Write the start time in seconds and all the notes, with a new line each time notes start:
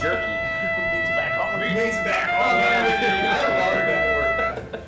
0.00 E5
2.26 F5
2.82 G5
3.41 E5